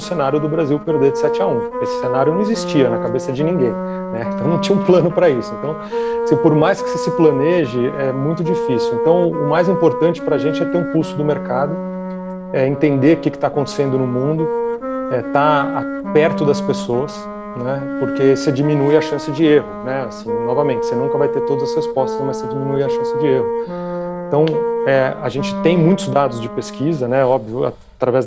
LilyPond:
\new Staff \with { instrumentName = "bassoon" } { \time 4/4 \tempo 4 = 71 gis4 ais4 b4 f4 | fis4 g4 gis4 ais4 | b4 gis4 ais4 b4 | cis'4 fis2 cis4 |
gis4 ais8 c'8 cis'4 g4 | gis4 cis'4 dis'4 gis4 | ais2 a4 ais4 | f4 ais8 gis8 g4 gis4 | }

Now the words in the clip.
cenário do Brasil perder de 7 a 1. Esse cenário não existia na cabeça de ninguém, né? Então não tinha um plano para isso. Então, assim, por mais que você se planeje, é muito difícil. Então, o mais importante para a gente é ter um pulso do mercado, é entender o que está acontecendo no mundo, é tá perto das pessoas, né? Porque você diminui a chance de erro, né? Assim, novamente, você nunca vai ter todas as respostas, mas você diminui a chance de erro. Então, é, a gente tem muitos dados de pesquisa, né? Óbvio, através